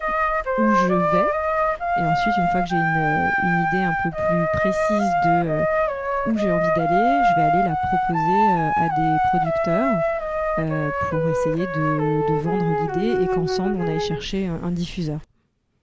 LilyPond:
\new Staff \with { instrumentName = "flute" } { \time 4/4 \tempo 4 = 135 dis''4 c''4 d''4 dis''4 | f''2 g''2~ | g''4~ g''16 dis''2 f''8.~ | f''16 dis''4 cis''4 dis''4 f''8.~ |
f''4~ f''16 fis''4 a''4 gis''8. | fis''4~ fis''16 e''4.~ e''16 dis''4 | cis''4 b'4 cis''4 a'4 | gis'4 fis'2 gis'4 | }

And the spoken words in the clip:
où je vais. Et ensuite, une fois que j'ai une, une idée un peu plus précise de où j'ai envie d'aller, je vais aller la proposer euh, à des producteurs euh, pour essayer de, vendre l'idée et qu'ensemble on aille chercher un, diffuseur.